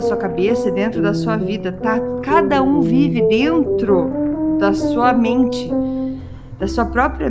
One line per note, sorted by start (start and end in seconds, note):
0.00 0.45 A#3
0.47 0.92 B3
0.94 1.38 E3
1.38 1.80 F#3
1.80 2.26 B3
2.29 2.51 G3
2.52 2.71 F#3
2.71 3.16 E3
3.16 3.39 A3
3.41 3.63 B3
3.64 3.87 G3
3.88 4.10 C4
4.11 4.32 D4
4.32 4.78 D#4
4.80 5.02 D4
5.03 5.23 C4
5.23 5.68 B3
5.69 6.14 C4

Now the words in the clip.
sua cabeça, dentro da sua vida, tá? Cada um vive dentro da sua mente, da sua própria